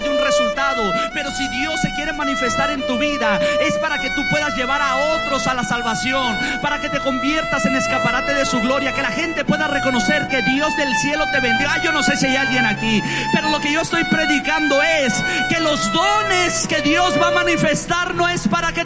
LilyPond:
\new Staff \with { instrumentName = "violin" } { \time 4/4 \tempo 4 = 108 d''4 e''4 fis''2 | e''4 d''2 fis''4 | e''2 fis''2 | e''1~ |
e''4 fis''4. g''8 a''4 | g''4 fis''4 g''4 a''4~ | a''4 fis''4 g''4 fis''4 | e''2 d''2 | }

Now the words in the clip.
de un resultado. Pero si Dios se quiere manifestar en tu vida, es para que tú puedas llevar a otros a la salvación, para que te conviertas en escaparate de su gloria, que la gente pueda reconocer que Dios del cielo te vendió. Ay, yo no sé si hay alguien aquí pero lo que yo estoy predicando es que los dones que Dios va a manifestar no es para que